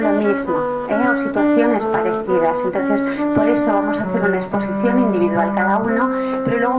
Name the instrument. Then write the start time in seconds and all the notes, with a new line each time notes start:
bassoon
0.00 D4
0.22 C#4
0.45 B3
0.89 C#4
1.34 D4
1.78 A3
2.26 B3
2.72 C#4
3.16 D4
4.03 F#3
4.51 G3
5.86 C4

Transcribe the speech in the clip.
lo mismo ¿eh? o situaciones parecidas. Entonces, por eso vamos a hacer una exposición individual cada uno, pero luego